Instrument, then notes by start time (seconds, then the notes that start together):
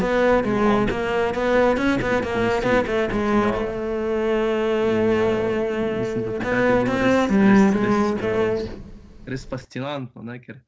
cello
0.00 B3
0.44 G#3
0.90 A#3
1.34 B3
1.77 C#4
2.01 B3
2.23 A#3
2.62 B3
2.87 A3
3.11 G#3
3.53 A3
6.43 B3
6.86 C4
7.29 G3
7.72 G#3
8.21 A3